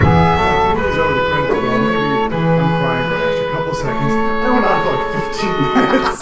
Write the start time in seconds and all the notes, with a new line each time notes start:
0.00 E3 B3 G#4 E5
0.36 F#3 A4
0.73 G#3 E4 B4
1.53 A3 C#5
1.91 A4
2.30 E3 G#4 B4
3.08 G#3 B4
3.84 A3 A4 C#5
4.60 G#3
5.37 F#4 D#5
5.74 F#3